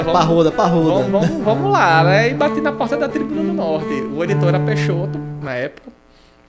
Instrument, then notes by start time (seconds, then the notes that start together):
double bass
0.00 C4
0.52 B3
0.96 G3
1.43 C#3
1.90 D3
2.37 A3
2.85 A#3
3.10 A3
3.31 G3
3.80 A3
4.26 D3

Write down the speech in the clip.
É parruda, parruda. Vamos, vamos, vamos lá, né? E bati na porta da Tribuna do Norte. O editor era Peixoto, na época.